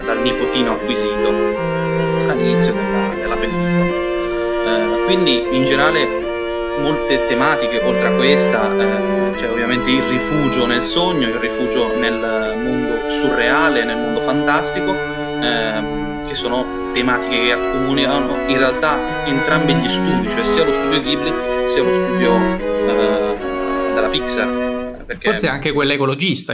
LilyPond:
<<
  \new Staff \with { instrumentName = "violin" } { \time 4/4 \tempo 4 = 77 c''1~ | c''4 d''2 c''4 | d''1 | e''2 cis''2 |
fis''1~ | fis''2 e''4 dis''8 e''8 | fis''2 e''4 dis''4 | cis''4 b'4 cis''4 dis''4 | }
  \new Staff \with { instrumentName = "violin" } { \time 4/4 g'4 gis'4 ais'4 a'8 ais'8 | c''4. ais'4. c''4 | ais'2 c''4 b'4~ | b'2 a'2~ |
a'1~ | a'4 fis'2. | b'4. ais'8 gis'4 fis'8 b'8~ | b'8 ais'8 gis'4 fis'2 | }
  \new Staff \with { instrumentName = "viola" } { \time 4/4 dis'4. f'8 g'2 | f'1~ | f'2 a'4 g'8 fis'8 | e'1 |
d'1~ | d'4 cis'2 b8 cis'8 | dis'4 cis'4 b8 cis'8 dis'16 e'16 fis'8~ | fis'8 e'8 dis'4 cis'4 b4 | }
  \new Staff \with { instrumentName = "cello" } { \time 4/4 c'8 ais8 gis4 e4 f8 g8 | a8 f8 ais2 a4 | ais2 fis4 g4 | gis2 a2 |
d'2 d2~ | d4 ais2 b4~ | b8 dis8 e8 fis8 gis8 ais8 b4 | fis4 gis4 ais4 b4 | }
>>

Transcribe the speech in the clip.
dal nipotino acquisito all'inizio della, della pellicola. Eh, quindi, in generale, molte tematiche, oltre a questa, eh, c'è ovviamente il rifugio nel sogno, il rifugio nel mondo surreale, nel mondo fantastico, ehm, che sono tematiche che accomunano in realtà entrambi gli studi, cioè sia lo studio Ghibli sia lo studio eh, della Pixar. Eh, perché... Forse anche quella ecologista